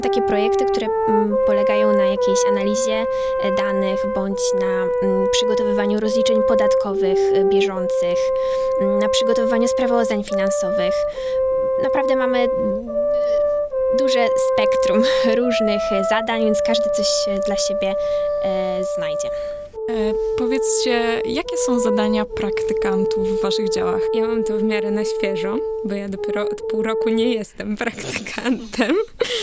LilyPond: \new Staff \with { instrumentName = "horn" } { \time 4/4 \tempo 4 = 70 g'4 a'8 c''4 b'8 c''4~ | c''4 b'2 c''4 | g'4 c''2. | d''4 c''2 d''4 |
c''2 e''4 d''4~ | d''2. a'4~ | a'4 b'4 a'2~ | a'2~ a'8 gis'8 a'4 | }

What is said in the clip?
takie projekty, które mm, polegają na jakiejś analizie e, danych bądź na mm, przygotowywaniu rozliczeń podatkowych e, bieżących, mm, na przygotowywaniu sprawozdań finansowych. Naprawdę mamy duże spektrum różnych zadań, więc każdy coś dla siebie e, znajdzie. E, powiedzcie, jakie są zadania praktykantów w waszych działach? Ja mam to w miarę na świeżo, bo ja dopiero od pół roku nie jestem praktykantem.